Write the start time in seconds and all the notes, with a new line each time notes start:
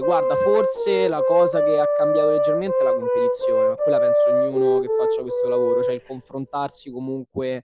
0.00 C5
0.76 A#4
1.16 C5
1.52 D5
2.66 C5
3.00 B4
3.40 C5
3.78 D5
4.51 G4
4.85 A4
5.27 B4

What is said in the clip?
Guarda, forse la cosa che ha cambiato leggermente è la competizione, ma quella penso ognuno che faccia questo lavoro, cioè il confrontarsi comunque